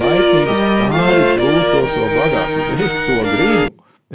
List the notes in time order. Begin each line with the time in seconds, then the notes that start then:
0.00 A#3 F4 A#4 D5
0.45 G3 G4 D#5
0.91 A3 F4 C5 F5
1.37 A#3 A#4 D5
1.82 D#3 D#4 G5
2.77 F#5
3.22 A#3 D4 F5
3.46 G#4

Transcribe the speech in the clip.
laipnības pāri plūstošo bagātību. Es to gribu!